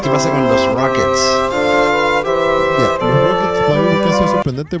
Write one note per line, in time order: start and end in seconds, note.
0.00 1.51 C3
0.00 0.76 E4
0.00 0.74 G4
0.00 0.75 C5
0.77 1.51 G4
0.77 1.90 C5
0.77 1.50 E5
1.50 2.24 D3
1.50 2.23 F4
1.50 2.24 F5
1.90 2.24 B4
2.23 2.98 E3
2.23 2.97 G4
2.23 3.35 C5
2.23 2.98 E5
3.00 3.71 F3
3.00 3.74 A4
3.00 4.42 D5
3.36 3.72 A4
3.71 4.42 G3
3.71 4.11 G4
3.71 4.42 B4
4.11 4.42 F4